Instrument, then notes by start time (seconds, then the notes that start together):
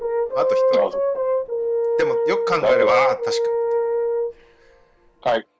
horn
0.00 A#4
0.30 C5
0.90 C#5
1.16 C5
1.48 A#4
2.64 C5
3.18 A#4